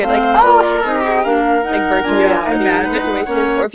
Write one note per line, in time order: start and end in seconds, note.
0.00 0.41 A3
0.00 0.41 C4
0.00 0.42 C5
0.00 0.41 F5
0.41 0.84 A#3
0.41 0.82 F4
0.41 1.03 A#4
0.41 0.82 D5
0.84 1.24 C4
0.84 1.02 D#4
0.84 1.24 D#5
1.02 1.23 D#4
1.02 1.22 G#4
1.23 1.63 A#3
1.23 1.62 D4
1.23 2.83 A#4
1.23 1.63 F5
1.62 2.03 D#4
1.62 2.02 D#4
1.62 2.03 F#5
2.02 2.42 D4
2.02 2.45 F4
2.02 2.43 G#5
2.42 2.82 D#4
2.42 3.26 D#4
2.42 3.65 F#5
2.83 3.26 G#3
2.83 3.24 B4
3.25 3.66 A#3
3.25 3.66 C#4
3.25 3.65 C#5